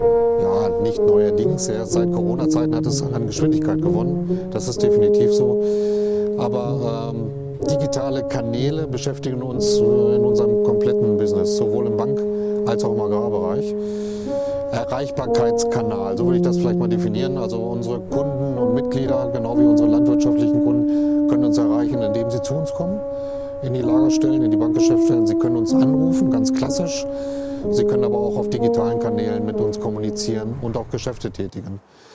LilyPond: \new Staff \with { instrumentName = "tuba" } { \time 4/4 \tempo 4 = 63 ais4 gis8 fis8 f8 dis8 cis8 dis8 | f8 fis8 gis2 cis4 | cis'4 cis4 gis2~ | gis2. cis'4 |
ais4 f4 fis4 cis'8 b8 | cis'8 d'2~ d'8 cis'4~ | cis'4 dis'4 e'4 c'4 | cis'4 gis4 ais4 gis4 | }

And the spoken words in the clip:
ja, nicht neuerdings, erst seit Corona-Zeiten hat es an Geschwindigkeit gewonnen. Das ist definitiv so. Aber ähm, digitale Kanäle beschäftigen uns äh, in unserem kompletten Business, sowohl im Bank- als auch im Agrarbereich. Erreichbarkeitskanal, so würde ich das vielleicht mal definieren. Also unsere Kunden und Mitglieder, genau wie unsere landwirtschaftlichen Kunden, können uns erreichen, indem sie zu uns kommen, in die Lagerstellen, in die Bankgeschäftsstellen. Sie können uns anrufen, ganz klassisch. Sie können aber auch auf digitalen Kanälen mit uns kommunizieren und auch Geschäfte tätigen.